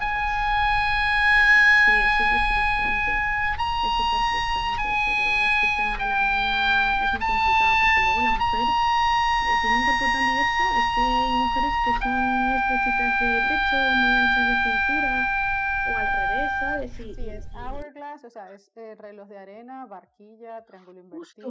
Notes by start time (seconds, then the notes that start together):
0.00 G#5
3.58 A#5
4.77 G#5
5.98 G5
7.19 A5
8.39 A#5
12.01 G5